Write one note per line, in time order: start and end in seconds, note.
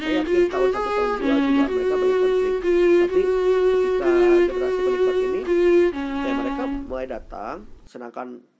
0.00 0.24 D#4
0.26 0.50 F4
0.51 0.73 F#4
0.73 1.20 G#4
1.20 1.67 C#4
1.67 2.61 F#4
2.62 3.09 F4
3.09 4.02 F#4
4.02 4.49 F4
4.49 5.43 F#4
5.46 5.92 F4
5.92 6.87 C#4